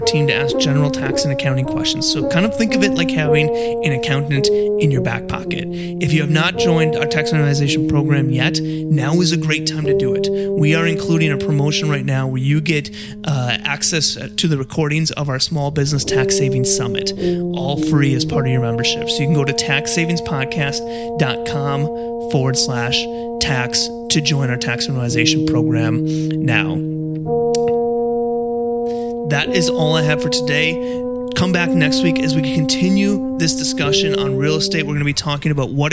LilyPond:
\new Staff \with { instrumentName = "tuba" } { \time 4/4 \tempo 4 = 55 ais8 c'8 cis'8 dis'8 cis'8 c'8 ais4 | gis8 fis8 f4 ais4 dis4~ | dis4 g2 gis4~ | gis2~ gis8. g4 f16~ |
f16 dis8 ais2.~ ais16~ | ais2. dis4~ | dis4 ais2 b4~ | b4 c'2 g4 | }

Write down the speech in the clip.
team to ask general tax and accounting questions. So kind of think of it like having an accountant in your back pocket. If you have not joined our tax minimization program yet, now is a great time to do it. We are including a promotion right now where you get uh, access to the recordings of our small business tax savings summit, all free as part of your membership. So you can go to taxsavingspodcast.com forward slash tax to join our tax minimization program now that is all I have for today. Come back next week as we continue this discussion on real estate. We're going to be talking about what